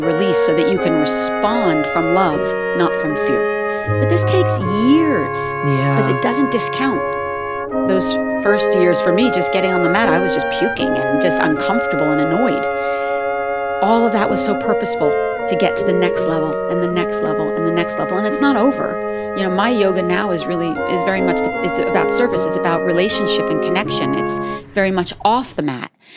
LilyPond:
<<
  \new Staff \with { instrumentName = "trumpet" } { \time 4/4 \tempo 4 = 78 fis''2 f''4 dis''4~ | dis''2 cis''2~ | cis''2 dis''2 | f''4 g''4 gis''4 f''4~ |
f''1~ | f''4 dis''2.~ | dis''2. f''4~ | f''4 dis''2 cis''4 | }
  \new Staff \with { instrumentName = "horn" } { \time 4/4 cis''4 dis''4. cis''4.~ | cis''4 c''4 gis'2~ | gis'2. c''4 | cis''2 dis''4 cis''4~ |
cis''2.~ cis''8 dis''8 | cis''2 c''2~ | c''2. ais'8 a'8 | ais'2 gis'8 fis'8 f'4 | }
  \new Staff \with { instrumentName = "trombone" } { \time 4/4 ais'4 gis'2 ais'4 | gis'4. fis'8 f'2~ | f'2 dis'4 gis'4~ | gis'4 ais'4 gis'2~ |
gis'2. ais'8 c''8 | ais'2 gis'2~ | gis'2~ gis'8 fis'8 f'8 dis'8 | cis'2 c'4 gis4 | }
  \new Staff \with { instrumentName = "tuba" } { \time 4/4 ais4 c'4 cis'4 fis4 | gis4 gis,4 cis2~ | cis4 cis'4 c'4 gis4 | cis'4 c'8 ais8 c'4 cis'4~ |
cis'2~ cis'8 c'8 ais8 a8 | ais8 gis8 fis4 gis2~ | gis2. cis'8 c'8 | ais8 gis8 fis4 gis4 cis4 | }
>>